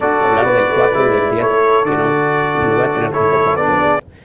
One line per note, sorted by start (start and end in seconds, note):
0.00 0.20 D4
0.00 0.93 F#4
0.00 0.43 A4
0.00 1.36 D5
0.21 0.44 C#4
0.43 0.69 B3
0.43 1.35 B4
0.69 0.92 A3
0.92 1.38 G#3
0.92 1.85 E4
1.37 1.82 A3
1.37 3.78 A4
1.37 1.84 C#5
1.82 3.09 D3
1.82 3.13 F#4
1.82 3.11 D5
3.11 3.55 A3
3.11 3.59 E4
3.11 3.56 C#5
3.55 4.00 B3
3.55 4.00 D4
3.55 4.00 D5
3.78 4.00 G#4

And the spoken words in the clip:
hablar del 4 y del 10, que no, no voy a tener tiempo para todo esto.